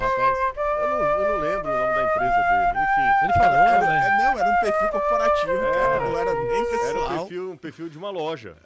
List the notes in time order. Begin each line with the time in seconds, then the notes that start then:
0.00 C5
0.56 D5
1.64 D#5
2.18 F5
2.74 G5
3.28 F5
3.81 G5
4.39 F5
4.64 D#5
4.91 D5
5.47 C5
5.99 A#4